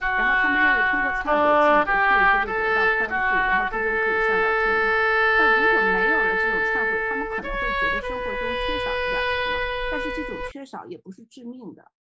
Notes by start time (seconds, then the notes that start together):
0.00 F#4
1.25 D4
1.85 G4
2.46 A4
3.09 F#4
3.71 A4
7.43 C#5
8.02 B4